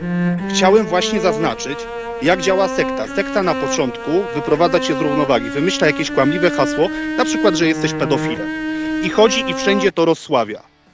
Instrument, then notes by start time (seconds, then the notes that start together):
cello
0.00 F3
0.39 G3
0.76 A3
1.50 A#3
2.28 C4
3.07 C#4
3.43 C4
3.79 A#3
4.56 C4
5.30 C#4
6.07 D4
6.83 D#4
7.62 D#3
8.35 D#4
9.12 C4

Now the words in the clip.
chciałem właśnie zaznaczyć, jak działa sekta. Sekta na początku wyprowadza cię z równowagi, wymyśla jakieś kłamliwe hasło, na przykład, że jesteś pedofilem. I chodzi i wszędzie to rozsławia.